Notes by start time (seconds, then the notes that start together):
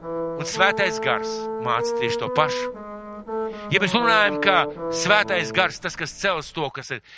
0.00 E3
0.51 A3
1.75 A#3
2.22 B3
2.73 G#3
3.26 A3
3.50 G#3
3.72 F#3
3.96 E3
4.21 D3
4.75 E3
5.19 A2